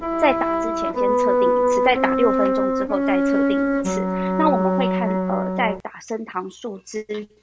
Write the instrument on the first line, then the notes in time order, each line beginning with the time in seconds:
bassoon
0.00 E4
0.93 B3
1.93 C4
2.87 C#4
3.83 F#3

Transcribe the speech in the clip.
在打之前先测定一次，在打六分钟之后再测定一次。那我们会看，呃，在打升糖素之